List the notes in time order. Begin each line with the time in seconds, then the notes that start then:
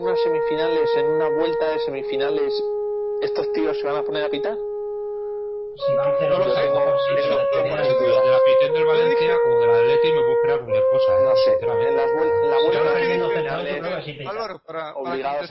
0.00 A#4
1.94 G#4
5.78 C#5
7.77 C5
8.68 A#4
10.67 C5
11.61 A#4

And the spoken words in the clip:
unas semifinales, en una vuelta de semifinales, estos tíos se van a poner a pitar? Si van cero no lo tengo, de la afición del Valencia como de la Atleti me puedo esperar cualquier cosa. ¿eh? No sé. En las vuel la vuelta de semifinales obligados